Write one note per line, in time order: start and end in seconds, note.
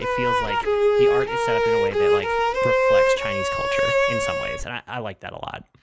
0.00 0.47 B4
0.47 0.63 A#4
0.64 1.27 G#4
1.27 1.91 A#4
1.93 2.23 G#4
2.23 2.54 A#4
2.54 3.17 C5
3.17 4.60 C#5